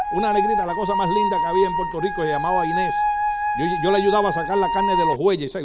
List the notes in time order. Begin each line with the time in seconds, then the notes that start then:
0.00 G#5
0.67 A#5
1.94 G#5
4.50 A#5